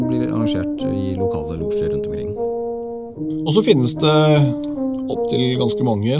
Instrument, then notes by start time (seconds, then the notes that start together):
tuba
0.00 D#4
0.37 D4
0.79 C4
1.17 A#3
1.58 G#3
2.35 A#3
3.16 D#3
3.96 D#4
4.36 D4
4.75 C4
5.14 A#3
5.53 G#3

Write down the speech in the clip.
blir arrangert i lokale losjer rundt omkring. Og så finnes det opptil ganske mange